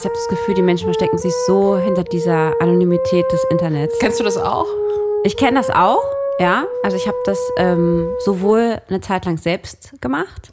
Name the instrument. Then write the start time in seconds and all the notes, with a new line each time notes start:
horn
0.01 A#4
0.80 A4
1.20 B4
1.64 C5
2.05 A#4
2.87 C5
3.69 A#4
4.52 G#4
5.34 A#4
5.54 C5
5.75 C#5
6.59 B4
8.40 A4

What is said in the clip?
Ich habe das Gefühl, die Menschen verstecken sich so hinter dieser Anonymität des Internets. Kennst du das auch? Ich kenne das auch, ja. Also ich habe das ähm, sowohl eine Zeit lang selbst gemacht.